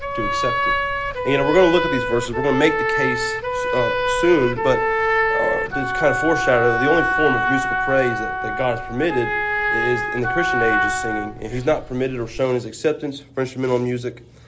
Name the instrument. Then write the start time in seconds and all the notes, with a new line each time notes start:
oboe
0.00 C#5
1.14 B4
2.32 A4
3.42 B4
4.56 A4
5.70 F#4
9.08 G#4
10.22 F#4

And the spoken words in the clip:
to accept it. And you know, we're going to look at these verses. We're going to make the case uh, soon, but uh, this kind of foreshadow the only form of musical praise that, that God has permitted is in the Christian age is singing. And He's not permitted or shown His acceptance for instrumental music.